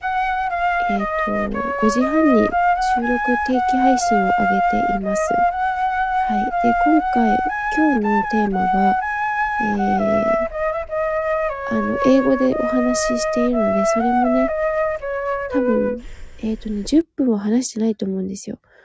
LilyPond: \new Staff \with { instrumentName = "flute" } { \time 4/4 \tempo 4 = 120 fis''4 f''4 dis''4 cis''4 | dis''4 f''8 fis''8 gis''4 fis''4 | f''2 dis''8 f''8 fis''4~ | fis''4 f''4 fis''4 gis''4 |
a''8 gis''8 fis''4 gis''4. fis''8 | e''4 dis''8 e''16 dis''4~ dis''16 cis''4~ | cis''4 dis''2 e''4 | fis''8 e''8 dis''4 cis''4 b'4 | }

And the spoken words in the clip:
えっと、5時半に収録定期配信を上げています。はい。で、今回、今日のテーマは、えー、あの、英語でお話ししているので、それもね、多分、えっ、とね、10分は話してないと思うんですよ。